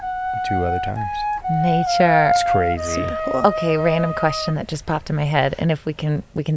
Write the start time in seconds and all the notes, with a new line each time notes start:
0.00 F#5
0.94 G#5
1.42 F#5
1.86 F5
2.76 D#5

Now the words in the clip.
two other times. nature It's crazy. Super cool. okay random question that just popped in my head and if we can we can